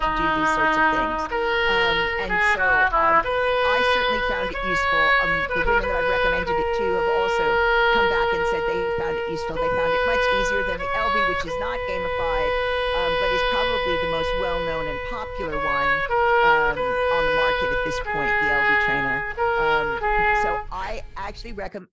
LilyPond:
\new Staff \with { instrumentName = "oboe" } { \time 4/4 \tempo 4 = 93 dis'2 ais'4. gis'8 | fis'8 e'8 b'2 cis''4~ | cis''8 b'16 ais'16 b'4 ais'2~ | ais'2~ ais'8. b'4~ b'16~ |
b'8. cis''4 b'2~ b'16~ | b'1 | cis''4 ais'4 b'2 | gis'2 ais'4 gis'4 | }